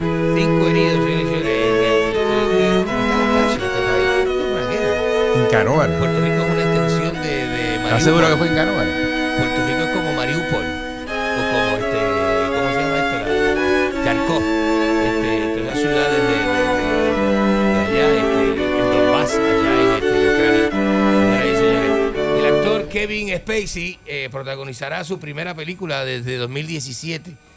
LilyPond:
<<
  \new Staff \with { instrumentName = "violin" } { \time 4/4 \tempo 4 = 84 b'2 cis''4 dis''4 | e''4 fis''4 dis''2 | e''2 fis''2~ | fis''2.~ fis''8 gis''8~ |
gis''8 e''4 f''4 fis''8 gis''8 a''8~ | a''2 fis''2 | e''2 d''4 e''4 | fis''4 e''2 d''4 | }
  \new Staff \with { instrumentName = "violin" } { \time 4/4 gis'2 a'2 | b'4 cis''4 b'2~ | b'1~ | b'2.~ b'8 dis''8~ |
dis''8 cis''2 a'8 b'8 cis''8~ | cis''2 a'4 b'4~ | b'4 a'8 g'8 fis'4 e'4 | a'4 b'4 a'8 g'8 fis'4 | }
  \new Staff \with { instrumentName = "viola" } { \time 4/4 e'2. fis'4 | b4 fis'4. gis'8 a'4 | gis'2 dis'2~ | dis'2.~ dis'8 gis'8~ |
gis'2~ gis'8 fis'4 e'8~ | e'2 d'2~ | d'4 cis'4 d'4 a'8 g'8 | fis'8 e'8 d'4 cis'4 a4 | }
  \new Staff \with { instrumentName = "cello" } { \time 4/4 e2 a4 gis8 fis8 | gis4 ais4 b2 | e2 b2~ | b2.~ b8 c'8~ |
c'8 cis'2 d'4 cis'8 | a2 d'8 cis'8 b8 a8 | g4 a4 b4 cis'4 | d'4 g4 a4 d4 | }
>>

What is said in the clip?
Cinco heridos, señores y señores, en el, de, que, que, como está la calle en este país. Esto es una guerra. En Canóvara. Puerto Rico es una extensión de, de Mariupol. ¿Estás seguro que fue en Canóvara? Puerto Rico es como Mariupol o como este, ¿cómo se llama esto? La, la Yarkov, este, todas esas ciudades de, de, de, de, allá, este, el Donbass, allá en, este, en Ucrania. Señoras y señores, el actor Kevin Spacey eh, protagonizará su primera película desde 2017.